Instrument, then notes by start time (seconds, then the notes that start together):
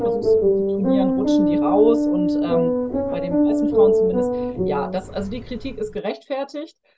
tuba
0.00 A#3
0.23 A3
0.41 G3
0.84 C4
1.23 D4
2.48 B3
2.92 C#4
3.30 D4
3.72 A3
4.13 B3
4.57 F#3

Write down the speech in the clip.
versuchst zu trainieren, rutschen die raus. Und ähm, bei den meisten Frauen zumindest, ja, das, also die Kritik ist gerechtfertigt.